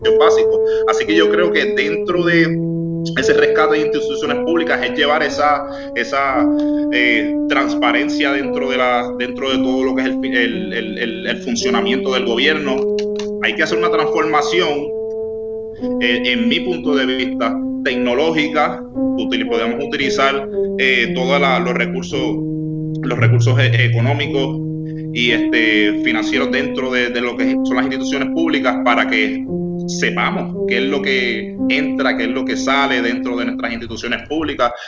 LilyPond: \new Staff \with { instrumentName = "tuba" } { \time 4/4 \tempo 4 = 57 a4 gis4 e4 a4 | b4 cis'4 d'2 | b4 c'4 fis4 g4 | gis4 a2 b4 |
c'4 b4 c'8 ais8 gis8 g8 | f4 dis4 ais,4 dis4 | dis'4 b4 c'2 | f4 g4 c'2 | }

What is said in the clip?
básicos. Así que yo creo que dentro de ese rescate de instituciones públicas es llevar esa, esa eh, transparencia dentro de, la, dentro de todo lo que es el, funcionamiento del gobierno. Hay que hacer una transformación, eh, en mi punto de vista, tecnológica. Podemos utilizar eh, todos los recursos, los recursos económicos y este, financieros dentro de, de, lo que son las instituciones públicas para que sepamos qué es lo que entra, qué es lo que sale dentro de nuestras instituciones públicas